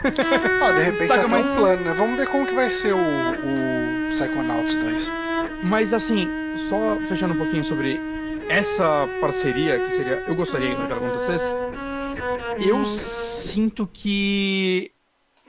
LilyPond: \new Staff \with { instrumentName = "cello" } { \time 4/4 \tempo 4 = 143 dis'8 e'8 fis'4 gis'4 cis'4 | fis'2. e'4 | dis'1 | e'4 dis'2.~ |
dis'1 | gis'4 fis'2.~ | fis'4 cis'4 b2 | cis'4 b8 ais8 gis4 ais4 | }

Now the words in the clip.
ó, de repente Saca, até mas- um plano, né? Vamos ver como que vai ser o, o Psychonauts 2. Mas assim, só fechando um pouquinho sobre essa parceria, que seria. Eu gostaria ainda que ela acontecesse. Eu sinto que